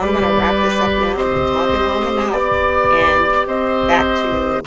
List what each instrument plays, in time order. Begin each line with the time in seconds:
0.00 bassoon G3, clarinet G4, oboe B4, flute D5
1.14 bassoon C4, oboe C5, flute D#5
2.30 bassoon B3, flute D5, oboe D5
3.46 bassoon C4, oboe C5, flute D#5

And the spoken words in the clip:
I'm going to wrap this up now. I've been talking long enough. And back to